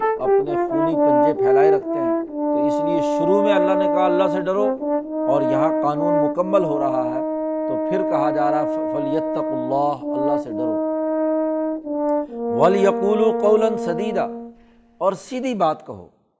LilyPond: \new Staff \with { instrumentName = "horn" } { \time 4/4 \tempo 4 = 132 a'8 g'8 f'8 e'8 d'4 g'4 | e'4 d'2.~ | d'2 c'8 d'8 dis'4~ | dis'4 d'4 dis'2~ |
dis'1~ | dis'2 d'4 dis'4~ | dis'2 d'4 ais4~ | ais1 | }